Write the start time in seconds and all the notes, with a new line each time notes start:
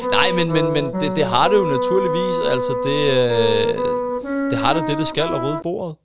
0.00 B3
0.46 E3
0.92 F#3
1.40 B3
3.27 A#3
3.74 B3
4.22 C#4
4.67 D#4
5.18 E4